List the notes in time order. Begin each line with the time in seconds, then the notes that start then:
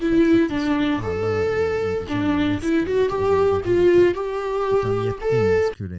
0.00 E4
0.49 D4
1.02 A4
2.08 D4
2.62 E4
2.86 F#4
3.09 G4
3.65 F4
4.14 G4
5.21 A4